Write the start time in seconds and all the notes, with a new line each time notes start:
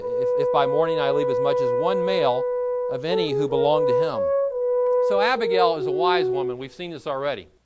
0.00 B4
3.08 A4
3.27 G#4
3.50 A#4
3.69 B4
4.10 C#5
4.50 B4
5.34 A#4
5.76 F#4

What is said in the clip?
if, if by morning I leave as much as one male of any who belong to him. So Abigail is a wise woman. We've seen this already